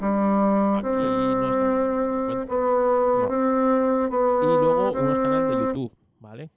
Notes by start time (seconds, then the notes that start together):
0.00 G3
0.81 C4
2.48 B3
3.28 C4
4.09 B3
4.92 C4